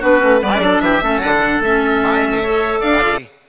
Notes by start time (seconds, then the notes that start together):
0.00 B3 D4 F#4 B4
0.19 A3 C#4
0.40 G3 B3 B4 D5
0.54 F#3 C#4
0.61 D4 A4
0.80 E3 G4 E5
1.01 A3 C#4 A4
1.22 D3 D4 F#5
1.60 A3 C#4 E5
2.42 A4 C#5
2.80 D4 D5 F5
3.01 F4